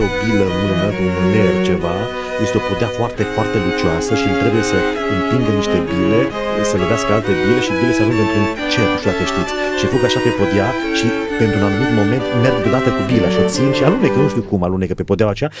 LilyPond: <<
  \new Staff \with { instrumentName = "violin" } { \time 4/4 \tempo 4 = 133 fis''4 dis''4 cis''2 | dis''2. fis''4~ | fis''4 f''4 fis''4 e''4 | dis''4 cis''4 dis''4 e''4 |
fis''4 gis''4 a''4 g''4 | a''2 ais''4 g''4~ | g''4 fis''2 d''4 | e''4 d''4 c''4 b'4 | }
  \new Staff \with { instrumentName = "violin" } { \time 4/4 b'2 ais'2 | b'2. gis'4~ | gis'1~ | gis'2 c''4 cis''4 |
b'2 cis''4 d''4 | e''4 d''8 c''8 b'2 | a'2. g'4~ | g'4 a'4 g'8 fis'8 g'4 | }
  \new Staff \with { instrumentName = "viola" } { \time 4/4 dis'8 e'8 fis'2.~ | fis'2. dis'4~ | dis'4 cis'4 dis'4 cis'4~ | cis'8 c'8 e'4 gis'2 |
fis'4 e'2 d'4 | a'8 g'8 fis'2 e'4~ | e'4 d'2. | c'4. a8 d'2 | }
  \new Staff \with { instrumentName = "cello" } { \time 4/4 b4 dis8 e8 fis2 | b2. c'4~ | c'4 cis'4 c'4 cis'4 | gis4 cis4 gis4 cis'4 |
dis'4 e'4 a4 b4 | cis'4 d'4 dis'4 e'4 | cis'4 d'2 b4 | c'4 fis4 d4 g4 | }
>>